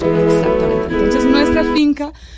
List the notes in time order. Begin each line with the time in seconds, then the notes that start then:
0.00 E3 G#3 B3 E4
0.43 F#3 A3
0.89 G#3 B3 E4 B4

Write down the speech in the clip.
Exactamente. Entonces nuestra finca